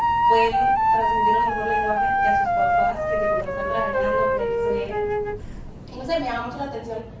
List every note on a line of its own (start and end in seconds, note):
0.00 0.49 A#5
0.51 0.76 G5
0.76 0.99 A5
0.99 1.48 A#5
1.48 1.96 G#5
1.96 2.45 G5
2.45 2.93 F5
2.94 3.43 D#5
3.45 3.93 C#5
3.93 4.38 C5
4.38 4.87 A#4
4.90 5.38 G#4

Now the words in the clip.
pueden transmitir un mejor lenguaje que a sus papás, que tipo los están regañando por X o Y. Y no sé, me llama mucho la atención